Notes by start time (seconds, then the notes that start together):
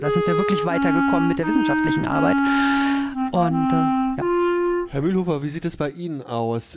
0.00 G#4
0.68 C#4
1.38 D#4
2.07 C#4
3.11 C4
3.32 A#3
3.49 C4
4.17 F4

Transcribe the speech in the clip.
Da sind wir wirklich weitergekommen mit der wissenschaftlichen Arbeit. Und äh, ja. Herr Mühlhofer, wie sieht es bei Ihnen aus?